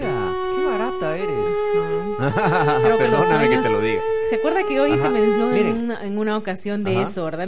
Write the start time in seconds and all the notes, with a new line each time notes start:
0.02 F#4
1.18 G#4
2.30 A4
4.59 G#4